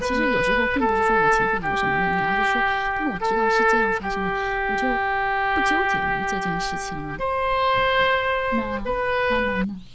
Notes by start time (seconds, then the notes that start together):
0.00 B4
0.80 A4
1.62 G4
3.20 A4
4.02 G4
7.19 C5
8.85 B4